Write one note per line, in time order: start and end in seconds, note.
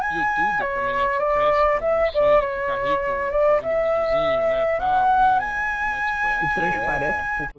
0.00 0.60 G#5
0.60 1.19 C#5
1.19 1.79 D5
1.80 2.10 E5
2.14 2.41 D5
2.41 3.30 C#5
3.30 3.60 D5
3.62 4.79 E5
4.79 5.39 F#5
5.39 7.49 G#5